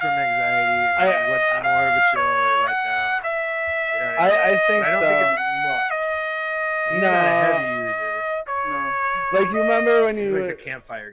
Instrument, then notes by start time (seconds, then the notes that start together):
trumpet
0.00 F5
1.07 D#5
1.63 F5
2.15 C#5
2.67 F#5
3.23 E5
4.30 D#5
4.83 E5
5.37 F#5
5.90 D#5
8.46 C#5
9.53 D#5